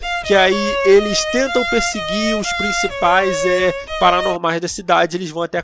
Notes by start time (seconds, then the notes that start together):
0.02 F5
0.23 D#5
0.49 C#5
0.95 D#5
1.46 F5
1.93 D#5
2.43 F5
2.89 C#5
3.87 D#5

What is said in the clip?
que aí eles tentam perseguir os principais é, paranormais da cidade, eles vão até a